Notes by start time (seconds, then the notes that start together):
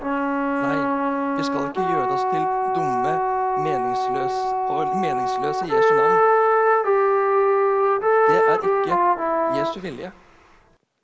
0.00 C#4
1.75 F#4
5.68 A4
6.84 G4
8.01 A4
8.62 G4
8.89 F4
9.17 E4